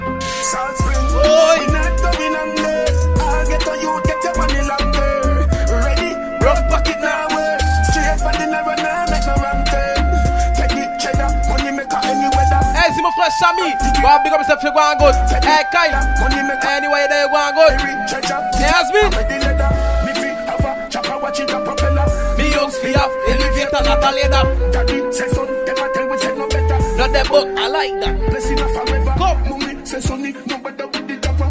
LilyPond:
\new Staff \with { instrumentName = "flute" } { \time 4/4 \tempo 4 = 66 c''4 d''4 c''4 b'4 | c''4 d''4 e''2 | g''4 f''2.~ | f''4 g''4 a''4 g''4 |
fis''4 g''2. | fis''4 e''2 d''4~ | d''4 c''4 d''8 c''8 b'4 | c''4 a'4 g'4 a'4 | }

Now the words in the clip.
Salt Spring. Oi. We not going under. I'll get on you, get your money longer. Ready? Pocket now. Straight from the narrow now, make no wrong turn. Money maker any weather. Mon frère Chami. Bah, big up, quoi en gauche? Eh, Kai. Money maker. Anyway, there you go en gauche. Treasure. Eh, Asmi. Ready leather. Me fi have a chopper, watch it a propeller. Me young fi have elevator, not a ladder. Daddy say son, them a tell we say no better. Not them, I like that. Blessing a forever. Come. Mummy say sonny, no better with the.